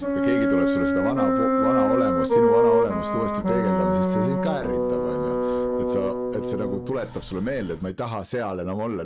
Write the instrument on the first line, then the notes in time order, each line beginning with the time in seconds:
bassoon
0.00 C#4
1.14 C4
2.29 A#3
2.88 G#3
3.42 F#3
4.60 B2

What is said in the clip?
ja keegi tuleb sulle seda vana, vana olemust, sinu vana olemust uuesti peegeldama, siis see sind ka ärritab, on ju. et sa, et see nagu tuletab sulle meelde, et ma ei taha seal enam olla,